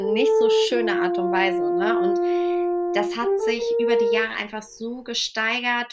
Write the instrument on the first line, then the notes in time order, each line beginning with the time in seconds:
horn
0.00 A4
0.70 F4
3.21 G4
3.39 A4
3.58 A#4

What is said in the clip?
nicht so schöne Art und Weise. Ne? Und das hat sich über die Jahre einfach so gesteigert